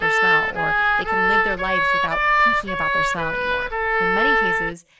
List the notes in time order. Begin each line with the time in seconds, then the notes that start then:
0.00 A4
0.55 G#4
1.04 A4
1.57 C#5
2.09 D5
2.66 C#5
3.17 B4
3.70 A4